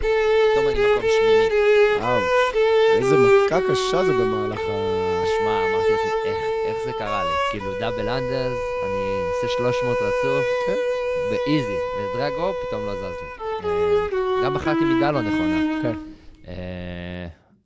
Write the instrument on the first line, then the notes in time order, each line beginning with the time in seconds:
violin
0.02 A4
0.74 G#4
1.01 A4
1.50 G#4
2.02 B4
2.53 A4
3.01 G4
3.52 F#4
4.56 A4
7.05 C#5
7.59 B4
13.38 A4
13.62 G#4
14.11 F#4
14.64 E4
15.13 D#4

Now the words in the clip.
פתאום אני מקום שמיני. אאוץ'. איזה מכה קשה זה במהלך ה... שמע, אמרתי לעצמי, איך, איך זה קרה לי? כאילו, דאבל אנדרס, אני אעשה 300 רצוף, כן. באיזי, ודרגו, פתאום לא זז לי. אה, גם בחרתי מידה לא נכונה. כן. אה,